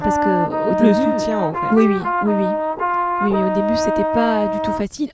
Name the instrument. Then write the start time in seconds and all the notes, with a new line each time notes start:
trombone
0.00 D4
0.51 D#4
1.54 F4
1.76 G4
2.04 F4
2.26 D#4
2.79 F4
3.33 D#4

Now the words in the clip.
Parce que au début, Le soutien en fait. oui, oui, oui, oui. Oui, oui, au début, c'était pas du tout facile.